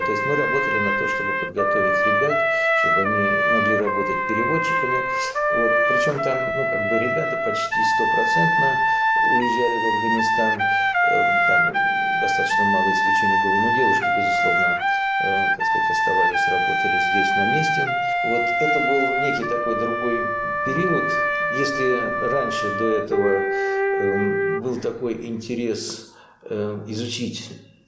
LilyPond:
\new Staff \with { instrumentName = "trumpet" } { \time 4/4 \tempo 4 = 78 c''2 d''4 e''4 | d''4 c''2 d''4 | e''2 a''2~ | a''16 ais''4 a''8 g''8 f''4 g''8.~ |
g''16 a''2 f''4 g''8.~ | g''16 a''4 g''2 f''8.~ | f''4~ f''16 d''2~ d''8.~ | d''2 g'2 | }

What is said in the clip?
То есть мы работали на то, чтобы подготовить ребят, чтобы они могли работать переводчиками. Вот. Причем там, ну, как бы ребята почти стопроцентно уезжали в Афганистан. Э, там достаточно мало исключений было. Но девушки, безусловно, э, так сказать, оставались, работали здесь на месте. Вот это был некий такой другой период. Если раньше до этого эм, был такой интерес э, изучить